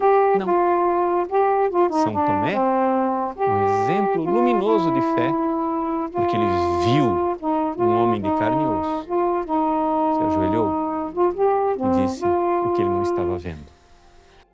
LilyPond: \new Staff \with { instrumentName = "saxophone" } { \time 4/4 \tempo 4 = 143 g'4 f'2 g'4 | f'8 dis'8 d'4 c'2 | g'2 f'4 e'4~ | e'2~ e'8 f'4.~ |
f'4. dis'4 f'4 dis'8~ | dis'4. f'4 dis'4.~ | dis'2~ dis'8 f'8 g'4 | c'4 f'2. | }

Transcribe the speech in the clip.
Não. São Tomé é um exemplo luminoso de fé, porque ele viu um homem de carne e osso, se ajoelhou e disse o que ele não estava vendo: